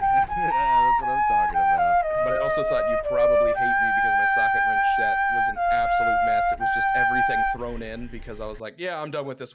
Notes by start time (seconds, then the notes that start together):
0.00 G5
0.28 G#5
0.50 A#5
1.01 G#5
1.53 G5
1.77 F5
2.02 D#5
3.03 D5
3.54 G5
5.55 F5
6.59 G5